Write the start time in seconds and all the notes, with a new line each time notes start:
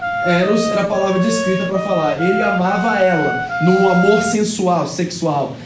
0.00 F5
0.41 D#5
0.89 C#5
1.72 D#5
2.17 F5
2.62 F#5
3.48 F5